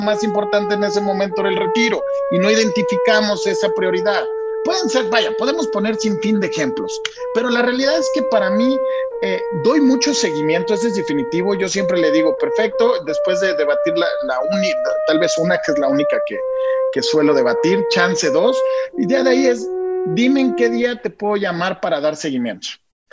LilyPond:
\new Staff \with { instrumentName = "horn" } { \time 4/4 \tempo 4 = 92 gis'2 a'4 cis''4 | b'4 a'2.~ | a'2. b'4 | c''2 ais'2~ |
ais'2 c''4 ais'8 c''8 | d''2 dis''2 | d''4 c''4 ais'2 | c''4 f'4 fis'4 f'4 | }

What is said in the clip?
más importante en ese momento era el retiro y no identificamos esa prioridad. Pueden ser, vaya, podemos poner sin fin de ejemplos, pero la realidad es que para mí eh, doy mucho seguimiento, ese es definitivo. Yo siempre le digo, perfecto, después de debatir la, la tal vez una que es la única que, que suelo debatir, chance dos, y ya de ahí es, dime en qué día te puedo llamar para dar seguimiento